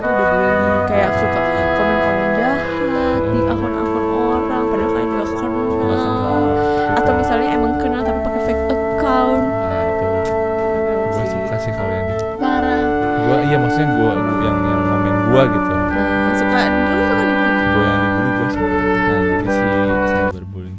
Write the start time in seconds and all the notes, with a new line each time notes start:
0.00 B3 F#4 D#5
0.89 E3 G#4 E5
2.65 E4 B4
3.55 A3 A4 C#5
5.29 A2
6.19 D3 D4 F#5
7.96 A3 C#4 E5
12.37 D3 D4 F#5
14.13 F#3 D5
15.89 G3 G4 B4
18.54 F#3 A4
19.43 G3 G4 B4
19.87 F#4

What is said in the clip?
tuh udah bully. Bullying kayak juga. suka komen-komen jahat di Heeh. akun-akun orang padahal kalian nggak kenal, nggak kenal atau kayak- misalnya emang kenal tapi pakai fake account. Wah itu parah banget gue sih. suka sih kalau yang di parah. Gue iya maksudnya gue gua yang yang ngomen gue gitu. Eh, suka dulu suka dibully. Gue yang dibully gue suka. Nah jadi si cyberbullying